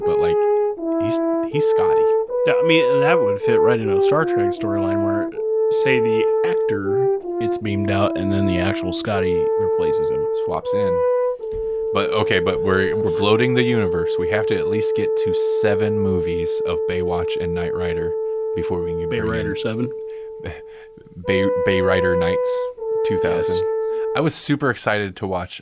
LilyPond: \new Staff \with { instrumentName = "horn" } { \time 4/4 \tempo 4 = 79 gis'4 e'4 a'4 b'4~ | b'8 a'8 g'8 f'8 e'4 a'4~ | a'4 g'8 f'8 e'2 | a'2 b'4 a'4~ |
a'1~ | a'1~ | a'1 | b'2 a'2 | }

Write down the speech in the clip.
But like he's he's Scotty. Yeah, I mean, and that would fit right into a Star Trek storyline where, say, the actor gets beamed out and then the actual Scotty replaces him. swaps in. But okay, but we're we're bloating the universe. We have to at least get to seven movies of Baywatch and Knight Rider before we can Bay bring in Rider 7. Bay Bay Rider Nights 2000. Yes. I was super excited to watch.